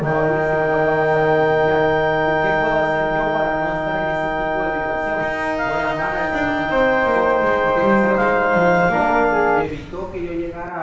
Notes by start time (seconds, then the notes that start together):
0.00 D#3 D#4 A#4 G5
5.20 D#4
5.57 F5
5.97 G5
6.33 D4
6.69 C4 C5
7.04 A#3
7.42 G#3
7.79 G3
8.16 G#3 F5
8.53 F3
8.88 A#3 D4 A#4
9.31 G#4